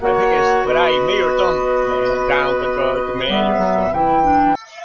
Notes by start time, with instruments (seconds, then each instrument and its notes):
0.00 bassoon A#3, clarinet F#4, oboe C#5, flute F#5
0.64 bassoon B3, oboe B4, flute D#5
3.27 bassoon G3, clarinet B3, flute E5
3.57 bassoon F#3
3.93 bassoon E3, clarinet E4, flute G5
4.22 clarinet D4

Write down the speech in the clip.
parece que fuera Mayor Tom. Me- Ground control to Mayor Tom.